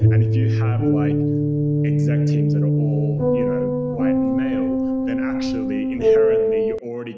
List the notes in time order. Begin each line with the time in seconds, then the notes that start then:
0.00 A2
0.78 D3
3.19 B3
3.98 C4
6.00 A3